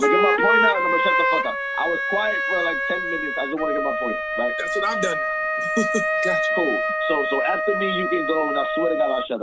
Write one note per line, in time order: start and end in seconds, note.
0.01 0.37 G#4
0.37 0.73 A#4
0.73 1.42 C5
1.42 3.56 C#5
3.57 9.29 D#5